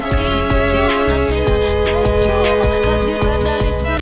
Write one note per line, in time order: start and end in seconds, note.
0.00 1.32 C#4
0.00 3.97 G#4
0.00 1.35 C#5
0.00 1.33 E5
1.32 3.97 G#3
1.32 3.97 B4
1.32 3.84 D#5
3.84 3.97 E5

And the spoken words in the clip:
speak to you, nothing I say is true. Cause you'd rather listen